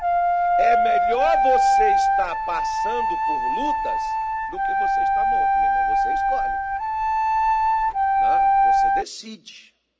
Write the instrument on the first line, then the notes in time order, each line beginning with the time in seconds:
flute
0.00 F5
1.12 G5
2.28 A5
4.52 G5
6.78 A5
7.92 G5